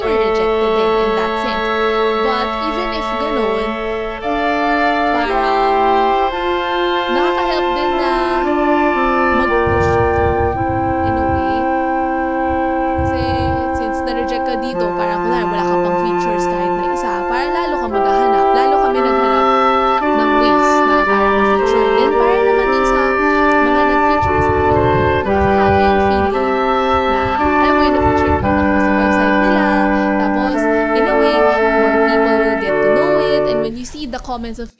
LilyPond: <<
  \new Staff \with { instrumentName = "flute" } { \time 4/4 \tempo 4 = 57 e''1 | f''4 g''4 a''2~ | a''4 g''2.~ | g''2 a''2~ |
a''4 g''4 a''2 | ais''2 a''2 | g''4 a''2 g''4~ | g''4 e''8 d''8 e''4 d''4 | }
  \new Staff \with { instrumentName = "oboe" } { \time 4/4 cis''1 | d''4 c''2. | d''2 c''2~ | c''1~ |
c''2 e''4 d''4~ | d''8 c''8 d''2~ d''8 c''8 | b'4 e''4 d''8 a'8 b'4~ | b'4 a'2. | }
  \new Staff \with { instrumentName = "clarinet" } { \time 4/4 a'1~ | a'4 g'4 f'2~ | f'2 e'2~ | e'2 f'2~ |
f'4 g'2 fis'4 | g'2. fis'4 | g'2 fis'4 d'4~ | d'4. cis'16 b16 cis'4 fis'4 | }
  \new Staff \with { instrumentName = "bassoon" } { \time 4/4 a1 | d'4 e'4 f'4. e'8 | d'8 c'8 ais4 c'2~ | c'2 f2 |
f'4 e'4 c'4 d'4 | g8 a8 ais8 c'8 d'4 d4 | g4 c'4 d'4 g4~ | g4 a2 d4 | }
>>